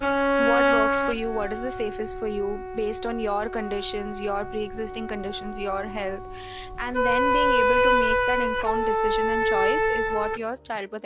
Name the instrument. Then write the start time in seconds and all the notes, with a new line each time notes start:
oboe
0.00 C#4
1.14 F#4
6.93 B4
8.65 A4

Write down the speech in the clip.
what works for you what is the safest for you based on your conditions your pre-existing conditions your health. And then being able to make that informed decision and choice is what your childbirth